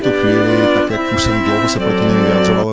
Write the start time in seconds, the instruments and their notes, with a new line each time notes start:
0.00 cello B3 D4, clarinet G4, violin D5
0.44 clarinet F4
0.87 cello C4, violin E5
0.93 clarinet E4
1.77 cello F#3, clarinet A4, violin D5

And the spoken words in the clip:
tu chvíli, tak jak už jsem dlouho se proti ním vyjadřoval